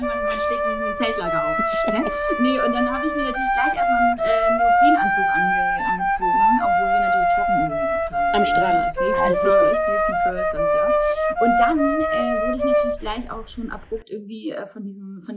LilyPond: \new Staff \with { instrumentName = "flute" } { \time 4/4 \tempo 4 = 148 d''2. e''4~ | e''4 d''2.~ | d''16 g''4 f''4 e''4 f''8.~ | f''16 g''2 a''8 g''8 a''8.~ |
a''16 f''2~ f''8. e''4 | f''2 c''4 d''4 | dis''4 f''8 dis''8 d''4. dis''8 | f''4 dis''2 d''4 | }